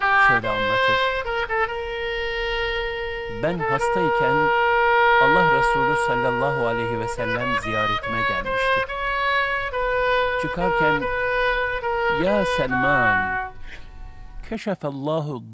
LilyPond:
\new Staff \with { instrumentName = "oboe" } { \time 4/4 \tempo 4 = 142 g'4 c''2 ais'8 a'8 | ais'1~ | ais'8 a'8 ais'2.~ | ais'1~ |
ais'4 b'8 cis''8 dis''4 cis''4 | c''4 cis''2 b'4~ | b'4 ais'4 b'2 | ais'4 b'4 fis'2 | }